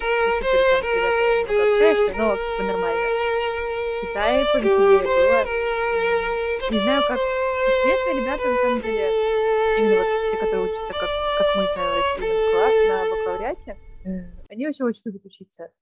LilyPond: \new Staff \with { instrumentName = "violin" } { \time 4/4 \tempo 4 = 143 ais'4 c''4 ais'4. gis'8~ | gis'4 ais'2.~ | ais'2 d''4 g'4 | c''4 ais'2~ ais'8. c''16 |
d''4 c''2. | b'4 a'2.~ | a'2 d''2 | cis''4 a'2. | }